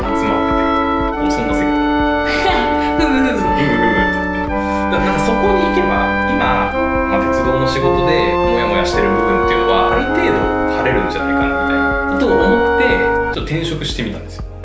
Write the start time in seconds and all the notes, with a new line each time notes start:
0.00 C#4 E4 A4 E5
1.11 D4 F#5
3.36 F#3 A5
4.48 G3 B4 G5
6.70 C4 E4 C5
7.77 F3 F4 A5
8.91 A#3 C#5 F#5
10.02 C4 D#4 G#4
11.14 C#4 F5
12.23 A#3 A#4 F#5